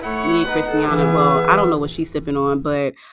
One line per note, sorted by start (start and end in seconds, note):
0.00 0.42 A3
0.00 0.43 E4
0.00 0.45 C#5
0.00 0.88 F#5
0.42 0.85 B3
0.42 0.90 D#4
0.42 0.66 B4
0.68 0.89 A4
0.89 1.75 E3
0.89 1.77 B3
0.89 1.75 G#4
0.89 1.75 E5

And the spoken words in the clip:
me and Christiana, well, I don't know what she's sipping on, but